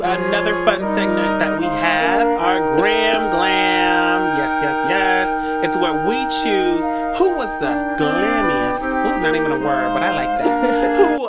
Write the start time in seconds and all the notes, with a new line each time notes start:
0.00 F3 F4 G#4 C#5
0.79 G3 D#4 A#4 D#5
1.58 G#3 C5 F5
1.98 A#3 D4 A#4
2.38 D#3 D#4 G5
6.42 D#4
6.80 F5
7.23 G5
7.61 D4
7.96 C4 D4 D5
8.39 B3
8.76 C4 D#4 G4
9.20 A#3
9.58 G#3 C5 F5
10.40 A#3 D4 A#4
10.78 G#4